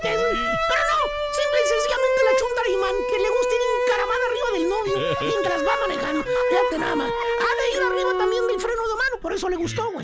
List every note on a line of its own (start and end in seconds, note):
0.00 0.97 E5
0.99 1.95 D5
1.95 2.42 C5
2.42 4.84 B4
4.86 6.25 C#5
6.25 6.73 B4
6.77 7.73 A#4
7.75 8.71 F#4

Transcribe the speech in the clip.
Pero no, simple y sencillamente la chunta imán que le gusta ir encaramada arriba del novio mientras va manejando. Fíjate nada más. Ha de ir arriba también del freno de mano, por eso le gustó, güey.